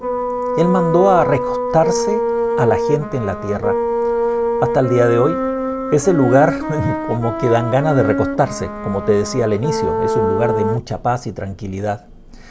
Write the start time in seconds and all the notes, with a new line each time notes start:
0.00 B3
1.81 A#3
2.99 G#3
3.61 A#3
4.79 C4
6.00 C#4
6.60 D#4
7.20 E4
7.77 C#4
8.44 G#3
9.61 A3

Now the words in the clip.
Él mandó a recostarse a la gente en la tierra. Hasta el día de hoy, ese lugar como que dan ganas de recostarse, como te decía al inicio, es un lugar de mucha paz y tranquilidad.